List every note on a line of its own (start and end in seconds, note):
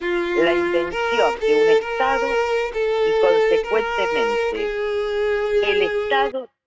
0.00 0.91 F4
0.91 1.36 A#4
1.40 1.81 A4
1.81 2.71 A#4
2.73 3.63 A4
3.63 4.54 A#4
4.55 6.32 G#4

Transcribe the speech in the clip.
la invención de un Estado y consecuentemente el Estado